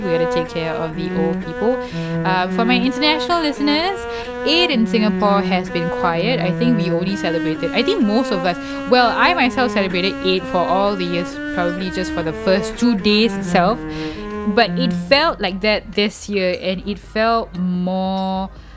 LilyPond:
\new Staff \with { instrumentName = "cello" } { \time 4/4 \tempo 4 = 127 b4 ais4 fis4 b4 | e4 fis4 b4 ais8 gis8 | ais4 b4 fis2 | b4 e2 dis'4 |
cis'4 c'4 cis'4 c'4 | gis4 cis'4 c'4 cis'4 | d'4 dis'4 a4 ais8 gis8 | g8 f8 dis4 gis4 f4 | }